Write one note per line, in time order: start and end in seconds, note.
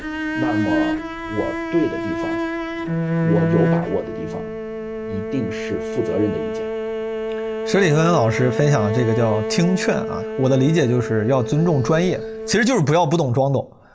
0.00 0.97 D#4
0.98 2.87 E4
2.87 3.84 E3
3.84 12.55 A3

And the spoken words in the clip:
那么我对的地方，我有把握的地方，一定是负责任的意见。史里芬老师分享的这个叫听劝啊，我的理解就是要尊重专业，其实就是不要不懂装懂，